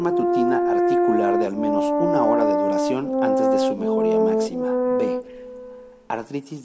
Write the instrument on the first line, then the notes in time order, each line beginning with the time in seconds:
horn
0.00 F4
1.50 D4
3.02 C4
3.76 A3
4.50 B3